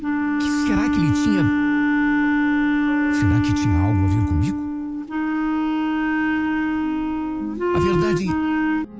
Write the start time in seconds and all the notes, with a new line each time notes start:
0.00 D4
5.08 D#4
7.57 F4
8.24 D#4